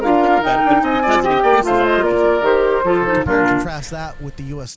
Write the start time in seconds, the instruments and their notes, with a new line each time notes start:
0.00 bassoon D4, clarinet F4, oboe A#4, flute F5
0.41 bassoon D#4, clarinet D#4, flute G5
0.65 bassoon D4
0.82 bassoon C4, oboe D#5, flute G#5
1.02 clarinet F4, oboe D5
1.22 clarinet G4, oboe D#5, flute G5
1.42 bassoon A#3, oboe D5
1.61 bassoon A3, clarinet F4, oboe C5, flute F5
1.85 flute D#5
2.00 bassoon A#3, oboe A#4, flute D5
2.41 bassoon D#3, clarinet G4, flute C5
2.84 bassoon F3, clarinet F4, oboe A4
3.05 clarinet D#4
3.25 bassoon A#2, clarinet D4, oboe F4, flute A#4